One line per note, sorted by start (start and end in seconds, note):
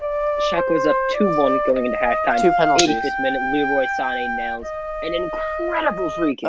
0.00 0.56 D5
0.56 1.13 C5
1.13 1.70 D5
1.72 2.28 D#5
2.28 2.86 F5
2.86 4.59 G5
4.60 6.32 D#5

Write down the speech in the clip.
Schalke was up two one going into halftime. Two penalties. 85th minute. Leroy Sané nails an incredible free kick.